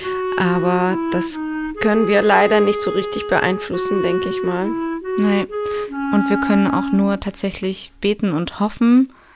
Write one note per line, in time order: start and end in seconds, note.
0.00 0.86 F#4
0.86 1.29 E4
1.29 1.73 D#4
1.73 3.69 G#4
3.69 4.57 F#4
4.58 5.00 E4
5.00 5.44 F#4
5.48 5.88 G#4
5.88 7.19 C#4